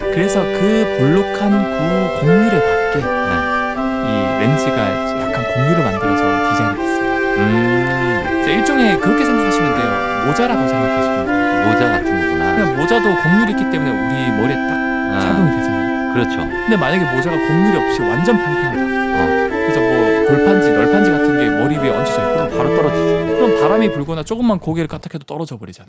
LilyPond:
<<
  \new Staff \with { instrumentName = "clarinet" } { \time 4/4 \tempo 4 = 80 d''2 e''4 f''4 | g''4 e''2. | f''4 g''4 a''4 g''4 | f''2 e''4 f''4 |
g''4 a''4 g''2~ | g''2 a''4 ais''4 | a''4 g''4 a''4 fis''4~ | fis''4 e''4 d''4 cis''4 | }
  \new Staff \with { instrumentName = "viola" } { \time 4/4 b'2 c''2 | d''4 c''2 e''4 | d''4 c''2. | d''2 c''4 b'4 |
c''1~ | c''1~ | c''4. ais'8 a'2~ | a'4 b'4 a'8 gis'8 a'4 | }
  \new Staff \with { instrumentName = "cello" } { \time 4/4 g'2. a'4 | g'2. a'4~ | a'4 g'4 f'4 g'4 | a'4 g'2 f'4 |
g'4 f'4 e'2~ | e'2 f'4 g'4 | f'4 g'4 e'4 d'4~ | d'4 b4 e'2 | }
  \new Staff \with { instrumentName = "tuba" } { \time 4/4 g2 c'8 b8 a4 | b4 c'2 cis'4 | d'4 e'4 f'4 e'4 | d'4 b4 c'4 d'4 |
e'4 f'4 c'2~ | c'2 f'4 e'4 | f'4 c'4 cis'4 d'4~ | d'4 gis4 e4 a4 | }
>>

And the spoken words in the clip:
그래서 그 볼록한 구 곡률에 맞게 네. 이 렌즈가 약간 공유를 만들어서 디자인이 됐어요. 음. 일종의 그렇게 생각하시면 돼요. 모자라고 생각하시면 돼요. 모자 같은 거구나. 그냥 모자도 곡률이 있기 때문에 우리 머리에 딱 아. 착용이 되잖아요. 그렇죠. 근데 만약에 모자가 곡률이 없이 완전 평평하다. 어. 그래서 뭐 골판지, 널판지 같은 게 머리 위에 얹혀져 있다. 그럼 바로 떨어지지. 그럼 바람이 불거나 조금만 고개를 까딱해도 떨어져 버리잖아요.